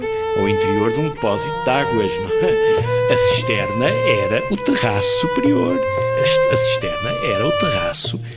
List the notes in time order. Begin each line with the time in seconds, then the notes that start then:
0.01 A4
1.16 A#4
2.27 A4
2.83 B4
3.39 C5
4.56 B4
5.68 C5
6.81 D5